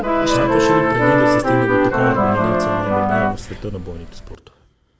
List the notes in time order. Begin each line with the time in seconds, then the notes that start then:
0.00 G#3 E4 B4 E5
0.28 D5
0.47 A3 A4 C5
0.96 B3 D4 D5
1.42 C4 E4 G4
1.66 B3 D4
1.90 A3 C4 F#4 C5
2.14 G3 B3 E4
2.35 F3 A3 D4
2.83 G3 B3 B4
3.07 F#4 E5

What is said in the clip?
Очакваше ли преди да се стигне до такава доминация на ММА в света на бойните спортове?